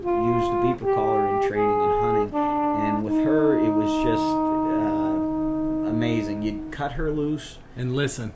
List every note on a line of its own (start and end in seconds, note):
0.00 0.75 F4
0.81 1.51 G4
1.51 2.26 G#4
2.28 3.01 D4
3.01 6.75 D#4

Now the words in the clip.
use the beeper collar in training and hunting, and with her it was just uh, amazing. You'd cut her loose And listen.